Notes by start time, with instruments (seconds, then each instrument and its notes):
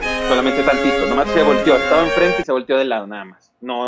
0.00 cello C4, viola G#4, violin D#5 G#5
0.23 violin F#5
0.41 cello C#4, violin C#5 F5
1.23 cello G#3, violin C5 D#5
1.61 cello C#4, violin C#5 F5
1.82 cello C4
2.01 cello A#3, viola A#4, violin G5